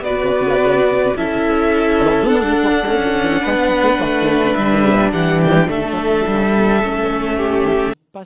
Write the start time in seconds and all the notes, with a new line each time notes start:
0.00 B3 F#4 B4 D5
1.15 C#4 E4 A4 E5
2.27 D4 F#5
2.87 C#4
3.41 B3 B4
3.98 A3
4.54 G3 E5
5.11 E3 G4 F#5
5.41 G5
5.67 A3 A4 E5
6.27 G3
6.82 A3 C#4
7.37 G4